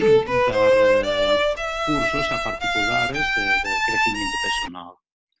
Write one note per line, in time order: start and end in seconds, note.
0.00 0.25 A4
0.26 0.51 B4
0.51 1.03 C5
1.03 1.55 D5
1.56 2.59 E5
2.59 3.12 F5
3.14 3.64 G5
3.64 4.14 A5
4.14 4.66 A#5